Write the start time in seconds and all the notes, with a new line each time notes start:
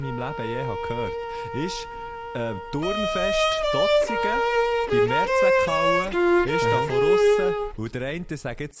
0.00 A#4
2.82 D#5
3.62 D5
4.07 A#4
4.88 G#4
5.07 A#4
5.26 C5
5.67 C#5
6.12 F4
6.47 A#4
6.90 G#4